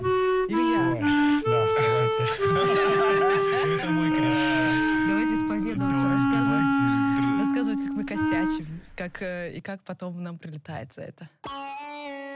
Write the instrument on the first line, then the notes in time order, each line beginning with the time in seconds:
clarinet
0.00 F#4
0.48 E4
0.98 D4
1.42 A4
2.38 G4
3.82 D#4
5.74 C#4
8.11 D#4